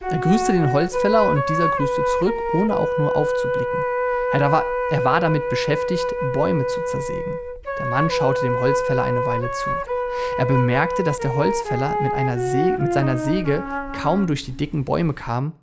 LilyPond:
\new Staff \with { instrumentName = "flute" } { \time 4/4 \tempo 4 = 134 fis'2 b'4 cis''4 | b'4 ais'4 b'2~ | b'1~ | b'1~ |
b'4 cis''4 b'2~ | b'4 cis''4 b'2~ | b'4 ais'4 gis'4. fis'8~ | fis'8 f'8 dis'4 cis'2 | }